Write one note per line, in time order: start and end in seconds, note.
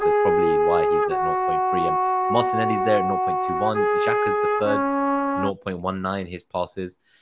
0.00 1.09 G#4
1.09 3.74 F#4
3.74 4.62 G#4
4.63 5.51 C#4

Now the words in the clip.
So it's probably why he's at 0.3. And Martinelli's there at 0.21. Xhaka's the third 0.19 his passes.